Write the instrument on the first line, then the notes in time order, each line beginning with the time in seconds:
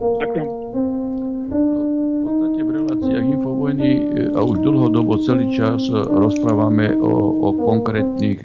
tuba
0.00 A#3
0.73 C4
1.51 D4
2.25 D#4
3.02 C4
3.79 D4
4.54 D#4
5.28 C4
6.08 D4
6.83 D#4
7.58 A#3
7.96 C4